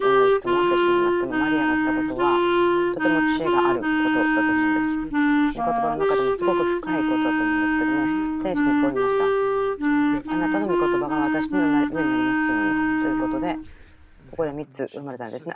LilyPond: \new Staff \with { instrumentName = "clarinet" } { \time 4/4 \tempo 4 = 141 g'4 f'2 dis'4~ | dis'4 f'2 dis'4 | f'4 dis'2. | d'4 ais4 g'4 f'4 |
dis'1 | d'4 g'2 d'4 | dis'4 f'4 dis'4 d'4 | dis'1 | }